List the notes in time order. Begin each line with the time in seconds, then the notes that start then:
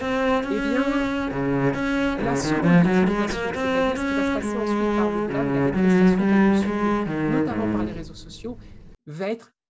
0.00 C4
0.43 C#4
1.31 C#3
1.73 C#4
2.21 C#3
2.43 D#3
2.63 F3
2.85 F#3
3.07 G#3
3.31 A#3
3.54 C4
3.96 C#4
4.41 G#3
5.29 C#3
5.73 F#3
6.17 G3
6.65 G#3
7.06 D#3
7.49 G#2